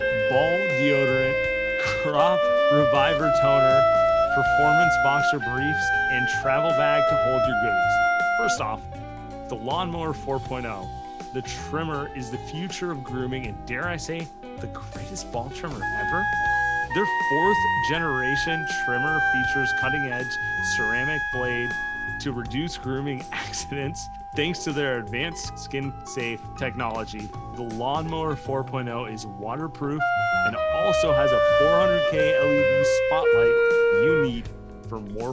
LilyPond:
\new Staff \with { instrumentName = "clarinet" } { \time 4/4 \tempo 4 = 56 c''2 d''4 e''4 | f''4 g''4 e''4 f''4 | g''1~ | g''2~ g''8. gis''4 ais''16~ |
ais''8. gis''8 g''4. gis''4~ gis''16~ | gis''8. g''2.~ g''16~ | g''1 | f''8 dis''8 d''4 c''4 ais'4 | }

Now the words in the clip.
Ball deodorant, Crop Reviver toner, Performance boxer briefs, and travel bag to hold your goodies. First off, the Lawnmower 4.0 the trimmer is the future of grooming and dare I say the greatest ball trimmer ever. Their fourth generation trimmer features cutting edge ceramic blade to reduce grooming accidents. Thanks to their advanced skin safe technology, the Lawnmower 4.0 is waterproof and also has a 400K LED spotlight you need for more